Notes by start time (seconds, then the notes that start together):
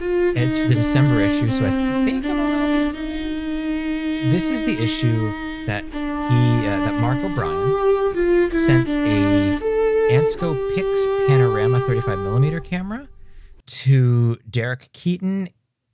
0.00 F4
0.36 D#4
0.74 D4
1.47 C4
2.23 D4
2.93 D#4
5.93 D4
7.39 G4
8.14 F4
8.52 E4
8.86 D4
9.60 A4
10.38 G4